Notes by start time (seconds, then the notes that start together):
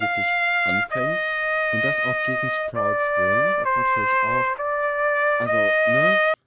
0.00 F5
0.90 D#5
2.74 D5
3.64 C5
4.58 D5
5.45 D#5